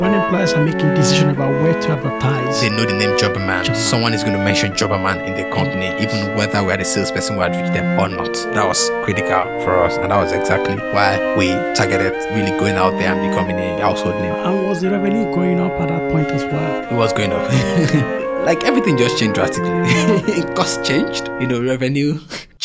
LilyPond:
<<
  \new Staff \with { instrumentName = "trumpet" } { \time 4/4 \tempo 4 = 89 cis''8 b'8 a'4 b'4 cis''4 | d''4 e''4 fis''4 e''4~ | e''2. f''4 | d''4. dis''8 f''4 g''4 |
dis''4 f''4 g''4 ais''4 | gis''2 f''2~ | f''2 dis''4 cis''4 | c''8 cis''16 dis''16 c''4 ais'2 | }
  \new Staff \with { instrumentName = "horn" } { \time 4/4 e'4 fis'4 e'2 | b'4 a'2.~ | a'1 | f'4 ais'8 a'8 ais'4 g'4 |
c''4. ais'2~ ais'8 | c''2 gis'2~ | gis'4 cis''4. c''4 ais'8~ | ais'8 a'16 g'16 a'4 f'2 | }
  \new Staff \with { instrumentName = "horn" } { \time 4/4 a8 b8 cis'4 b4 a8 cis'8 | fis'4 e'4 d'4 cis'4~ | cis'2 c'2 | ais8 a8 ais8 c'8 d'2 |
dis'4 f'4 dis'2~ | dis'2 cis'2~ | cis'8 dis'8 cis'8 c'8 ais8 c'8 cis'8 f'8 | fis'8 c'8 f'8 dis'8 cis'2 | }
  \new Staff \with { instrumentName = "cello" } { \time 4/4 a8 gis8 fis4 gis4 a4 | b4 cis'4 d'4 a4~ | a2. f4 | ais2 ais,4 b4 |
c'4 d'4 dis'4 g4 | gis2 cis2 | cis'8 c'8 ais8 gis8 g8 a8 ais4 | dis4 f4 ais,2 | }
>>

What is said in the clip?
when employers are making decision about where to advertise, they know the name Jobberman. Someone is going to mention Jobberman in their company, even whether we had a salesperson had reached them or not. That was critical for us. And that was exactly why we targeted really going out there and becoming a household name. and was the revenue going up at that point as well? It was going up. like everything just changed drastically. Cost changed, you know, revenue